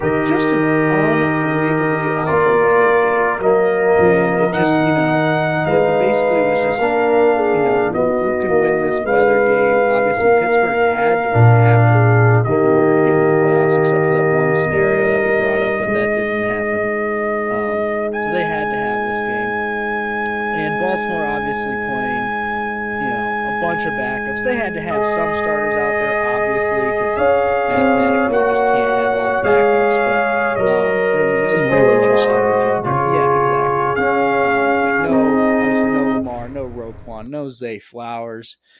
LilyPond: <<
  \new Staff \with { instrumentName = "trumpet" } { \time 4/4 \tempo 4 = 53 dis''2 d''4 dis''4 | fis''4 f''2 dis''4 | f''2. dis''4~ | dis''1 |
gis''1~ | gis''2 dis''2 | f''4 fis''4 f''4 dis''4~ | dis''4 cis''4 f''4 dis''4 | }
  \new Staff \with { instrumentName = "horn" } { \time 4/4 ais'1~ | ais'4 b'4 ais'8 gis'8 fis'4 | b'4 ais'4. gis'8 g'4~ | g'4 ais'4 c''2~ |
c''1~ | c''1 | cis''1 | c''4 gis'2. | }
  \new Staff \with { instrumentName = "trombone" } { \time 4/4 g'2 f'4 ais4 | dis'2 d'4 dis'4~ | dis'2 d'4 ais4~ | ais4 dis'2.~ |
dis'1~ | dis'2 gis'2~ | gis'4 fis'4 gis'4 ais'4 | gis'8 fis'8 f'4 cis'4 dis'4 | }
  \new Staff \with { instrumentName = "tuba" } { \time 4/4 dis2 ais4 fis8 f8 | dis4 gis4 ais4 b8 ais8 | gis4 ais4 ais,4 dis4~ | dis4 g4 gis2~ |
gis1~ | gis1 | cis'8 c'8 ais4 gis4 fis4 | gis4 cis4 cis'4 c'4 | }
>>